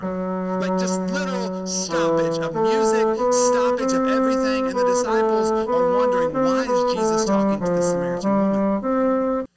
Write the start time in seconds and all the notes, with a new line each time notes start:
0.01 F#3
1.87 E3
2.53 A3
3.16 B3
3.78 C4
4.72 B3
5.05 A3
5.65 B3
6.33 C4
6.65 B3
6.94 A3
7.25 G3
7.60 F3
8.21 G3
8.81 C4